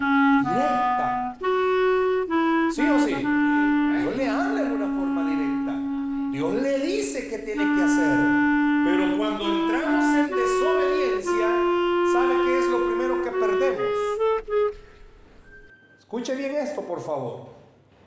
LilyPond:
\new Staff \with { instrumentName = "clarinet" } { \time 4/4 \tempo 4 = 131 cis'4 b2 fis'4~ | fis'4 e'4 d'8. cis'16 d'4~ | d'4 cis'2.~ | cis'1~ |
cis'8 d'2.~ d'8~ | d'8 e'4 d'4 fis'4.~ | fis'8 f'2.~ f'8~ | f'4 fis'4 gis'4 a'8 gis'8 | }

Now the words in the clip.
directa. ¿Sí o sí? Dios le habla en una forma directa. Dios le dice qué tiene que hacer. Pero cuando entramos en desobediencia, ¿sabe qué es lo primero que perdemos? Escuche bien esto, por favor.